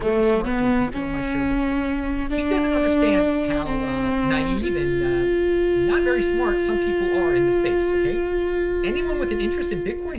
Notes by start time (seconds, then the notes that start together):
0.01 A3
0.44 B3
0.93 C#4
2.30 D4
3.66 C4
4.62 F4